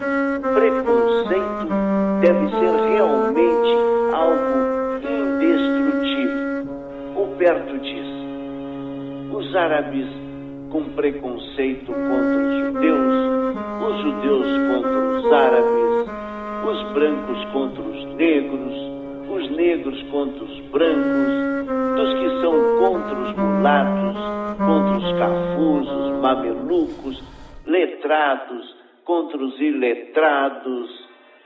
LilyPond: \new Staff \with { instrumentName = "bassoon" } { \time 4/4 \tempo 4 = 72 cis'8 c'8 ais8 gis8 g4 a4 | ais4 c'4 cis'2 | cis1~ | cis2~ cis16 cis'4 c'8.~ |
c'16 gis4 cis'8 c'8 ais4 gis8.~ | gis4~ gis16 cis2~ cis8.~ | cis4 cis'4 c'4 ais8 gis8 | g4 gis8 g8 f4 cis4 | }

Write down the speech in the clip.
Preconceito deve ser realmente algo indestrutível. Ou perto disso, os árabes com preconceito contra os judeus, os judeus contra os árabes, os brancos contra os negros, os negros contra os brancos, dos que são contra os mulatos, contra os cafusos, mamelucos, letrados, contra os iletrados,